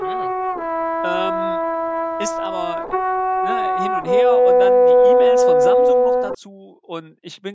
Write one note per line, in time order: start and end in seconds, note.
0.00 0.57 F#4
0.57 2.87 E4
2.91 4.02 F#4
4.02 6.33 B3